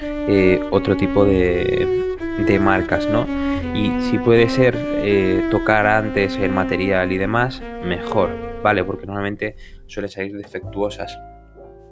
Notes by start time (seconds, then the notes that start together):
0.00 D4
0.72 C#4
1.44 F#4
2.19 E4
2.89 D4
3.25 C#4
3.61 B3
4.33 C4
4.72 D4
5.08 E4
5.79 C4
7.60 A#3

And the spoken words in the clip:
eh, otro tipo de, marcas, ¿no? Y si puede ser eh, tocar antes el material y demás, mejor, ¿vale? Porque normalmente suelen salir defectuosas.